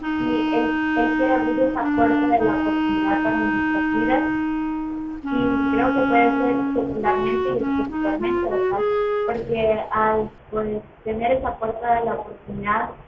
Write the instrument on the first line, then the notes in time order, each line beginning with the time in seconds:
clarinet
0.00 D#4
1.79 D4
2.36 D#4
5.23 C#4
7.00 F#4
7.57 C#4
7.88 D#4
8.18 F4
8.47 F#4
8.74 G#4